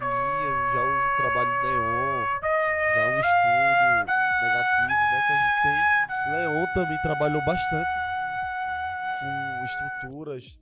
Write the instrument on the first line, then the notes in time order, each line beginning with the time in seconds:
trumpet
0.00 C#5
2.42 D#5
3.22 F5
4.07 F#5
4.88 G#5
6.08 F#5